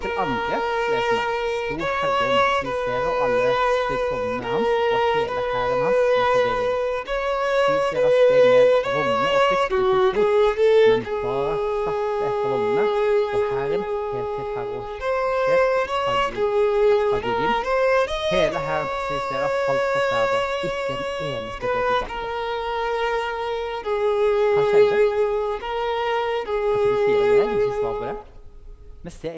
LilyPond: \new Staff \with { instrumentName = "violin" } { \time 4/4 \tempo 4 = 68 ais'2 cis''4 b'4~ | b'4 ais'4 b'2 | cis''4 b'4 cis''4 fis'8 gis'8 | a'8 gis'2.~ gis'8~ |
gis'4 c''4 cis''8 gis'4 ais'8 | c''8 dis''8 cis''2.~ | cis''8 b'8 ais'2 gis'4~ | gis'4 ais'4 gis'2 | }